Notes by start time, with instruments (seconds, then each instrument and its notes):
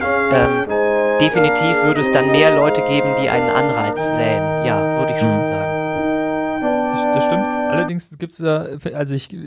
0.00 trombone C#4, tuba C#4, horn G#4, trumpet F5
0.33 trumpet G5
0.65 tuba G#3, trombone D#4, horn C5, trumpet G#5
1.30 tuba A#3, trombone D4, horn A#4, trumpet F5
1.65 horn G#4
1.94 trombone D#4, horn G4, trumpet D#5
2.01 tuba C4
2.31 tuba A#3
2.61 tuba G#3, horn C5, trumpet F5
3.29 tuba A#3, trombone D4, horn A#4
3.95 tuba D#3, trombone D#4, trumpet G5
5.95 tuba D#4
6.61 tuba B3, trombone D4, horn D5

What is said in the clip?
Ähm, definitiv würde es dann mehr Leute geben, die einen Anreiz säen. Ja, würde ich schon mhm. sagen. Das, stimmt. Allerdings gibt es ja, also ich